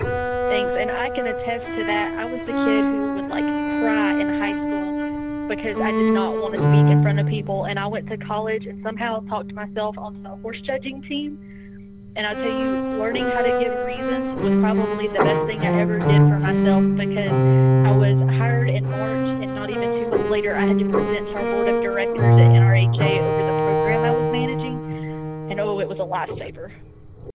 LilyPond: \new Staff \with { instrumentName = "double bass" } { \time 4/4 \tempo 4 = 73 b2 e'4 cis'4 | d'2. a4 | d4 g2.~ | g2. c'4 |
b4 c'8 g8 gis8 dis8 f8 d8 | g4 c2 c'4 | ais8 gis8 g8 gis8 ais4 ais,4 | dis1 | }